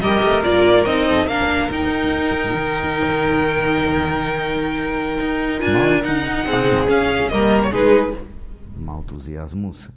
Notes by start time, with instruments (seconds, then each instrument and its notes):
0.00 cello G3, viola G4, violin A#4 D#5
0.23 cello A3
0.42 cello A#3, viola F4, violin D5
0.85 cello C4, viola D#4, violin D#5
1.08 violin A4
1.26 cello A#3, viola D4, violin A#4 F5
1.70 cello D#4, viola D#4, violin G5
2.54 cello D#3
5.19 cello D#4
5.59 cello D4, viola F4, violin G#5
6.01 viola D#4, cello D#4, violin F#5
6.45 cello C4, violin G#4
6.86 viola C#4, cello C#4, violin F5
7.28 cello G3, viola A#3, violin A#4 D#5
7.62 violin C#5
7.71 cello G#3, viola D#4, violin G#4 B4